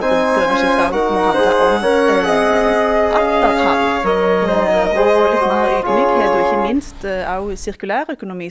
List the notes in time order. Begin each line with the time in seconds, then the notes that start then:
0.00 C4 D#4 C5 G#5
0.43 C#4 F4
0.89 D#4 F#4 A#4 F#5
1.33 G#4 C5
1.81 C#4 A#4 C#5
2.22 C4 G#4 D#5
3.14 C#4 F5
3.57 C#5
4.03 F#3 A#4 D#5
4.46 D#4 C5
4.72 A#4
4.91 G#3 G#4 C5
5.40 F#4
5.82 C#3 F4 G#4 C#5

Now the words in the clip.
at det grønne skiftet òg må handle om eh, atterhall. Eh, og litt mer ydmykhet, og ikke minst òg sirkulærøkonomi,